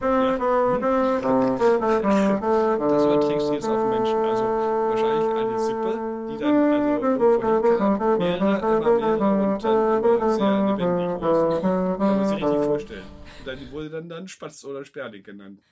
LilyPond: \new Staff \with { instrumentName = "bassoon" } { \time 4/4 \tempo 4 = 150 c'4 b4 c'4 c4 | ais8 a8 g4 a4 d4~ | d4 a2.~ | a1 |
d'4. c'8 ais8 a8 ais8 g8 | a8 f8 g8 a8 ais8 a8 g4 | a4 ais8 a8 g4 f4 | e4 fis4 g4 d4 | }